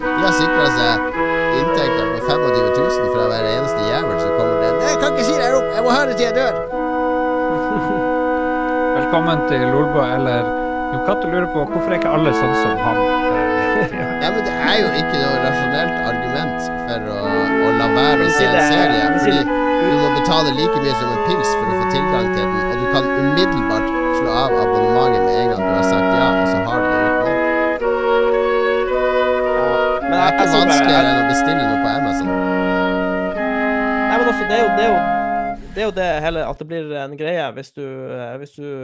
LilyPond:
<<
  \new Staff \with { instrumentName = "flute" } { \time 4/4 \tempo 4 = 54 b'4. cis''8 dis''4 e''4~ | e''2 fis''2~ | fis''2~ fis''8 e''8 fis''4~ | fis''8 e''2.~ e''8~ |
e''8 fis''4 gis''4 a''4. | gis''2 fis''4 e''4 | dis''4 cis''4 dis''4 f''4~ | f''4 dis''2 f''4 | }
  \new Staff \with { instrumentName = "oboe" } { \time 4/4 fis'4 gis'8 ais'8 b'2~ | b'1~ | b'2. cis''8 b'8 | a'8 gis'2. a'8~ |
a'4. b'4 cis''4.~ | cis''2. ais'4 | fis'8 gis'8 ais'8 cis''8 b'8 ais'8 gis'4~ | gis'4 ais'4 gis'2 | }
  \new Staff \with { instrumentName = "clarinet" } { \time 4/4 dis'4 e'4 fis'4 gis'4~ | gis'2 dis'2~ | dis'2~ dis'8 e'4 dis'8~ | dis'8 b2. cis'8~ |
cis'8 d'2 a'8 gis'8 fis'8~ | fis'4 e'4 fis'4 cis'4 | dis'8 e'8 fis'2 cis'4~ | cis'2 c'4 gis4 | }
  \new Staff \with { instrumentName = "bassoon" } { \time 4/4 b4 e4 b4 e4~ | e2 b2~ | b2~ b8 gis8 a8 b8~ | b8 e2. a8~ |
a8 d'8 cis'8 b4 a8 gis8 fis8~ | fis8 cis'4 b8 ais4 fis4 | b4 ais4 b4 cis'4 | cis4 fis4 gis4 cis4 | }
>>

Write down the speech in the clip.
de har sikra seg inntekter på 25 000 fra hver eneste jævel som kommer til Nei, jeg kan ikke si det her opp! Jeg må ha det til jeg dør! Velkommen til Lolbo, eller Jon Cato lurer på hvorfor er ikke alle sånn som han eh, hele tida? Nei, men det er jo ikke noe rasjonelt argument for å, Jo, å la være å å si se en det- serie. Fordi si du må betale like mye som en pils for å få tilgang til den, og du kan umiddelbart slå av abonnementet med en gang du har sagt ja, og så har du det ut måneden. Ja. Det er ikke jeg sier bare vanskeligere jeg, enn å bestille noe på Amazon. Nei, men også, det er jo det, er jo, det, er jo det hele at det blir en greie hvis du, eh, hvis du